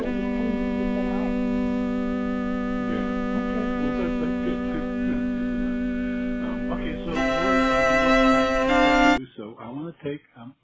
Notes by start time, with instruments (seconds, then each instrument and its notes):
0.00 cello G3, viola B3, violin G4 D5
7.13 viola C4, cello C4, violin E5
8.68 viola D4, violin F5